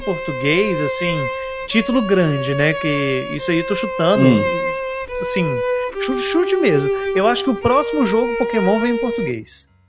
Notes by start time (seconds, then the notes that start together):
0.00 C5
1.69 C#5
3.38 C5
5.08 B4
5.93 G4
7.61 A#4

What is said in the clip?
português, assim, título grande, né? Que isso aí eu tô chutando, hum. assim, chute, chute mesmo. Eu acho que o próximo jogo Pokémon vem em português.